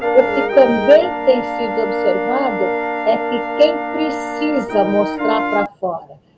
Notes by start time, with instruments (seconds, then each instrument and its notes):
0.00 tuba A#3, trombone D4, horn A#4, trumpet F5
0.26 tuba G#3
0.48 tuba G3, trombone D#4, trumpet G5
0.76 tuba G#3
0.99 tuba A#3, trombone D4, trumpet F5
4.68 trombone D#4, tuba D#4, trumpet G5
5.17 tuba D4, trombone F4, trumpet F5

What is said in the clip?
O que também tem sido observado é que quem precisa mostrar para fora